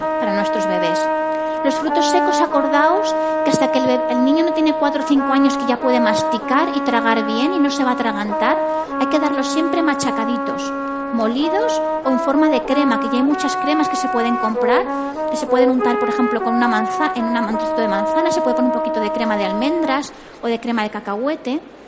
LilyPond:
\new Staff \with { instrumentName = "trombone" } { \time 4/4 \tempo 4 = 96 dis'2. d'4 | dis'1~ | dis'16 cis'4 dis'4 cis'4.~ cis'16~ | cis'4~ cis'16 dis'4 cis'4.~ cis'16~ |
cis'2~ cis'16 dis'4 e'8 dis'16~ | dis'16 cis'4 fis'2 b8 cis'16~ | cis'16 dis'8 b8 gis'4 fis'4~ fis'16 e'8 | dis'1 | }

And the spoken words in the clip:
para nuestros bebés. Los frutos secos, acordaos que hasta que el, el, niño no tiene cuatro o cinco años que ya puede masticar y tragar bien y no se va a atragantar, hay que darlos siempre machacaditos, molidos o en forma de crema, que ya hay muchas cremas que se pueden comprar se pueden untar, por ejemplo, con una manzana, en un trocito de manzana, se puede poner un poquito de crema de almendras o de crema de cacahuete,